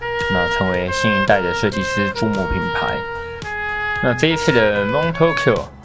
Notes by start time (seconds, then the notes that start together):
0.00 A#4
0.87 C5
1.28 A#4
1.72 C5
2.14 A#4
3.43 G#4
4.29 A#4
4.73 B4
5.13 C#5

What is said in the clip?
那成为新一代的设计师注目品牌。那这一次的 Mon Tokyo